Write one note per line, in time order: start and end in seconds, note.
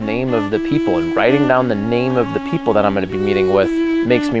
0.00 0.25 C#4
0.28 0.51 D4
0.51 1.26 E4
1.26 1.52 D4
1.54 3.08 C#4
3.09 3.61 F#4
3.61 4.08 E4
4.08 4.34 D4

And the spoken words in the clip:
name of the people and writing down the name of the people that i'm going to be meeting with makes me